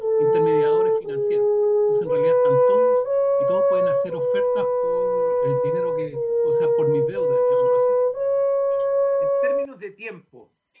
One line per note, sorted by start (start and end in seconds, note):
0.00 1.02 A4
1.04 2.05 G#4
2.05 3.05 B4
3.05 4.06 C#5
4.08 6.12 B4
6.12 7.13 A#4
7.13 8.14 B4
8.14 9.65 C#5